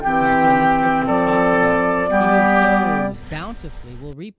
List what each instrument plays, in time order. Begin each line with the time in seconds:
0.00 bassoon E3, clarinet C4, oboe G4, flute G5
1.06 bassoon F3, oboe A4, flute D5
2.07 bassoon G3, clarinet B3, oboe G4